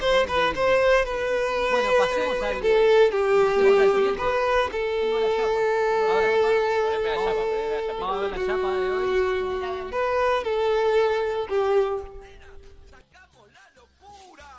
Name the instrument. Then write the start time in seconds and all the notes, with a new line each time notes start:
violin
0.00 C5
0.27 B4
0.55 C5
1.04 B4
2.62 A4
3.11 G4
4.18 B4
4.71 A4
8.07 G4
8.35 F#4
9.92 B4
10.43 A4
11.49 G4